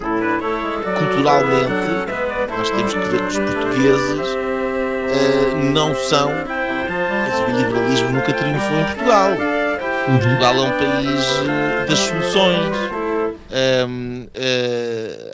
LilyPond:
<<
  \new Staff \with { instrumentName = "trumpet" } { \time 4/4 \tempo 4 = 144 a'8 b'8 cis''4 d''4 e''4 | fis''4 e''8 d''8 c''4 d''8 c''8 | b'8. c''16 d''4 e''2~ | e''2. f''8 g''8~ |
g''8 a''2 g''4 f''8 | g''4. a''8 g''8 f''4 g''8~ | g''8 a''4 g''4 e''4 f''8~ | f''8 e''4 d''4 c''4. | }
  \new Staff \with { instrumentName = "clarinet" } { \time 4/4 e'4 a'2 gis'4 | a'4 b'4 a'2 | g'1~ | g'2.~ g'8 c''8~ |
c''2~ c''8 g'4 c''8~ | c''8 d''4 e''4 d''4 c''8~ | c''4. d''4 c''4.~ | c''2 b'4 a'4 | }
  \new Staff \with { instrumentName = "cello" } { \time 4/4 cis'8 d'8 e'4 fis'4 b4 | d'8 cis'8 b4 e'4 d'4~ | d'2 c'2~ | c'2. d'8 e'8~ |
e'8 f'4 c'8 d'8 e'4 f'8~ | f'8 ais'4 a'2 g'8~ | g'8 f'8 e'8 d'4 g'4 f'8~ | f'8 g'8 a'4 g'8 f'8 e'4 | }
  \new Staff \with { instrumentName = "bassoon" } { \time 4/4 a,4 a8 gis8 fis4 e4 | fis4 gis4 a8 g8 fis4 | g8 a8 b4 c'2 | c2 c'2 |
c8 f8 g8 a8 ais4. a8~ | a8 g4 cis'4 d'4 e'8~ | e'8 f'4 b4 c'8 b8 a8~ | a8 g8 f4 g4 a4 | }
>>